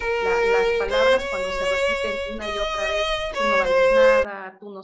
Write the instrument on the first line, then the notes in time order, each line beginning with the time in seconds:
violin
0.00 A#4
0.89 C5
1.18 C#5
2.41 D#5
3.34 C#5
3.64 C5